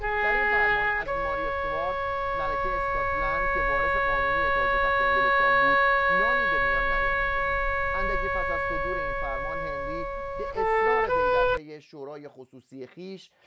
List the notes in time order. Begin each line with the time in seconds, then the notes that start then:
0.00 G#4
1.06 C#5
10.55 A4
11.08 B4